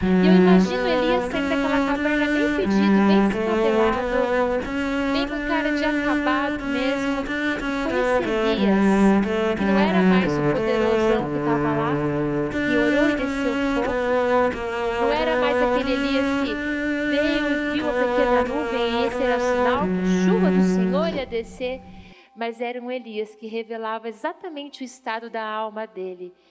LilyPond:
\new Staff \with { instrumentName = "cello" } { \time 4/4 \tempo 4 = 91 fis4 b4 cis'4 d'4 | g4 a4 b4 cis'4 | d'2 cis'4 d'8 cis'8 | b8 a8 g4 a8 g8 fis8 d8 |
a4 d2 d'4 | cis'4 b4 ais4 b4 | cis'4 d'2 b4 | ais4 b4 fis2 | }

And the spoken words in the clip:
E eu imagino Elias saindo daquela caverna bem fedido, bem descabelado, bem com cara de acabado mesmo. E foi esse Elias, que não era mais o poderosão que estava lá, que orou e desceu fogo. Não era mais aquele Elias que veio e viu a pequena nuvem e esse era o sinal que a chuva do Senhor ia descer. Mas era um Elias que revelava exatamente o estado da alma dele,